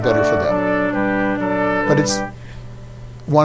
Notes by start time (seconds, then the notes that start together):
0.00 D3 A3 F#4 D5
0.48 F#3 D4 A4
0.92 G3 G4 B4
1.36 F#3 A4 D5
1.82 G3 B4
2.07 G4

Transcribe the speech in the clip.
better for them. But it's one